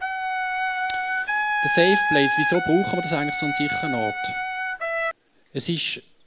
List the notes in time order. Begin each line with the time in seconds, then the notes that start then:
0.00 F#5
1.26 G#5
2.54 F#5
4.79 E5